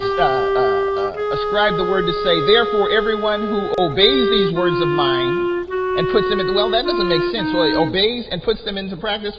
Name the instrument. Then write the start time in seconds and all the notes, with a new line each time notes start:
clarinet
0.00 G4
1.13 G#4
3.97 G4
4.52 F4
5.67 F#4
6.81 F4
7.33 D#4